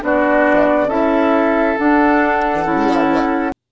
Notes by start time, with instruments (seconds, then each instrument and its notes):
0.00 bassoon B3, clarinet D4, oboe F#4, flute D5
0.87 bassoon C#4, clarinet E4, oboe A4, flute E5
1.77 clarinet D4, bassoon D4, flute F#5
2.63 bassoon C#4, clarinet E4